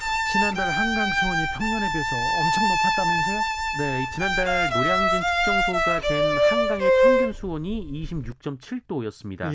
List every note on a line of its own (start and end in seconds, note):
0.00 0.52 A5
0.55 1.59 G5
1.59 4.18 A5
4.18 4.44 G5
4.46 4.70 F5
4.70 5.21 E5
5.21 5.73 F5
5.73 5.99 E5
6.02 6.79 D5
6.79 7.31 C5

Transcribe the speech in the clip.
지난달 한강 수온이 평년에 비해서 엄청 높았다면서요? 네, 지난달 노량진 특정소가 잰 한강의 평균 수온이 26.7도였습니다.